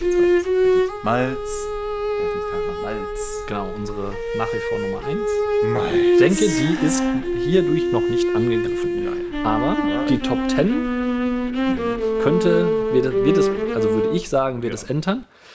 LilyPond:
\new Staff \with { instrumentName = "viola" } { \time 4/4 \tempo 4 = 135 f'4 fis'4 gis'2~ | gis'1~ | gis'4~ gis'16 ais'2 gis'8.~ | gis'4~ gis'16 f'4 dis'4 c'8.~ |
c'16 f'2.~ f'8.~ | f'4 d'2 c'4 | b2 c'8 ais8 a4~ | a4. g4 a16 ais16 a4 | }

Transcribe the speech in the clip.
2. Felddienst Malz und 1. Karamalz. Genau, unsere nach wie vor Nummer 1. Malz. Ich denke, die ist hierdurch noch nicht angegriffen. Nein. Aber, Aber- die Top 10 könnte, wird, wird es, also würde ich sagen, wird Ja. es entern.